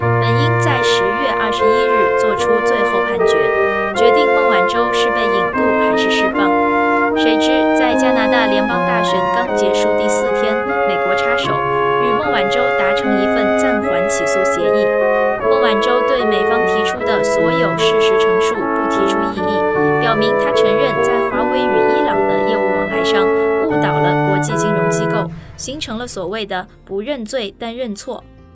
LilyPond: <<
  \new Staff \with { instrumentName = "trumpet" } { \time 4/4 \tempo 4 = 76 d''2 c''4 d''4 | dis''4 f''4 d''4 c''8 dis''8 | f''4 g''4 gis''4. ais''8 | fis''4. f''4 cis''4 f''8~ |
f''8 fis''4 e''4 dis''4 cis''8~ | cis''8 dis''4 e''4 cis''4 a'8~ | a'8 d''4. cis''4 b'4 | e''2 fis''4 b'4 | }
  \new Staff \with { instrumentName = "horn" } { \time 4/4 ais'2 c''4 ais'4~ | ais'4 c''4 ais'4 a'4 | ais'2 c''4 cis''4 | c''4. cis''4 gis'4 cis''8~ |
cis''8 dis''4 cis''4 c''4 cis''8 | b'8 a'4 b'4 a'4 e'8~ | e'8 a'4 b'4 g'8 fis'4 | b'4 a'2 gis'4 | }
  \new Staff \with { instrumentName = "trombone" } { \time 4/4 f'1 | g'4 f'2 dis'4 | f'4 dis'2 f'4 | dis'4 gis'4. f'4 gis'8~ |
gis'2. fis'8 e'8~ | e'8 fis'4 e'2 cis'8~ | cis'8 d'8 fis'8 e'4. d'4~ | d'4 cis'4 d'4 e'4 | }
  \new Staff \with { instrumentName = "tuba" } { \time 4/4 ais,4 ais4 a4 ais4 | a8 g8 a4 ais4 c'4 | d'4 dis'4 c'4 f8 fis8 | gis4. cis'4 cis4 cis'8~ |
cis'8 c'4 cis'4 gis4 a8~ | a8 gis8 fis8 gis8 e8 a4. | g8 fis8 d8 gis8 a8 ais8 b8 a8 | g4 a4 d4 e4 | }
>>